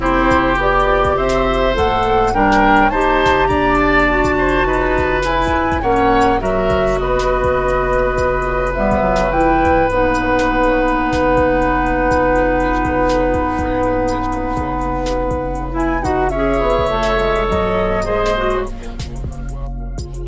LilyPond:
<<
  \new Staff \with { instrumentName = "flute" } { \time 4/4 \tempo 4 = 103 c''4 d''4 e''4 fis''4 | g''4 a''4 ais''8 a''4.~ | a''4 gis''4 fis''4 e''4 | dis''2. e''4 |
g''4 fis''2.~ | fis''1~ | fis''2. gis''8 fis''8 | e''2 dis''2 | }
  \new Staff \with { instrumentName = "oboe" } { \time 4/4 g'2 c''2 | ais'4 c''4 d''4. c''8 | b'2 cis''4 ais'4 | b'1~ |
b'1~ | b'1~ | b'1 | cis''2. c''4 | }
  \new Staff \with { instrumentName = "clarinet" } { \time 4/4 e'4 g'2 a'4 | d'4 g'2 fis'4~ | fis'4 e'4 cis'4 fis'4~ | fis'2. b4 |
e'4 dis'2.~ | dis'1~ | dis'2. e'8 fis'8 | gis'4 a'2 gis'8 fis'8 | }
  \new Staff \with { instrumentName = "bassoon" } { \time 4/4 c'4 b4 c'4 a4 | g4 dis'4 d'2 | dis'4 e'4 ais4 fis4 | b2. g8 fis8 |
e4 b2.~ | b1~ | b2. e'8 dis'8 | cis'8 b8 a8 gis8 fis4 gis4 | }
>>